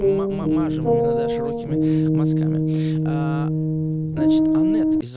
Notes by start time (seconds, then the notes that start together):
0.00 G3
0.42 D#3
0.84 A#3
1.67 D#3
4.16 D#4